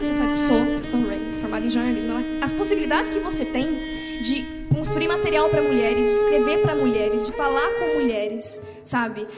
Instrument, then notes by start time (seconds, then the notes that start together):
viola
0.00 D4
0.83 D#4
4.86 G#4
7.32 A#4